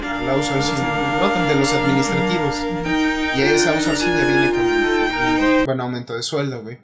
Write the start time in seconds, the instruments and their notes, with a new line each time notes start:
0.00 cello A#3, viola D4, violin A#4 F5
2.83 viola D#4, cello D#4, violin G5
3.42 cello D4, viola F4
3.69 viola D#4
3.84 violin A#5
3.99 viola F4, violin G#5
4.53 cello D#4, violin G5
4.81 violin A4
5.10 viola D#4, violin A#4
5.39 violin C5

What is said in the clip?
al outsourcing de los administrativos. Ujú. Y ese outsourcing ya viene con, con un buen aumento de sueldo, güey.